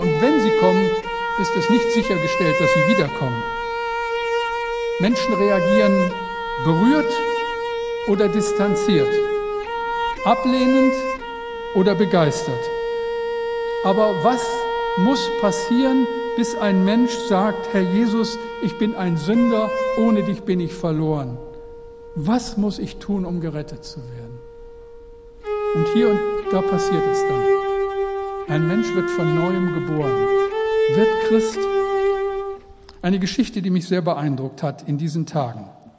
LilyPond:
\new Staff \with { instrumentName = "violin" } { \time 4/4 \tempo 4 = 59 a'4 ais'4 c''4 ais'4~ | ais'4 c''4 ais'2 | gis'4. ais'8 c''4 ais'4~ | ais'1~ |
ais'2. c''4 | ais'1~ | ais'4 gis'4 g'2 | f'4. g'8 a'4 g'4 | }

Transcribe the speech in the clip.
Und wenn sie kommen, ist es nicht sichergestellt, dass sie wiederkommen. Menschen reagieren berührt oder distanziert, ablehnend oder begeistert. Aber was muss passieren, bis ein Mensch sagt, Herr Jesus, ich bin ein Sünder, ohne dich bin ich verloren. Was muss ich tun, um gerettet zu werden? Und hier und da passiert es dann. Ein Mensch wird von neuem geboren, wird Christ. Eine Geschichte, die mich sehr beeindruckt hat in diesen Tagen.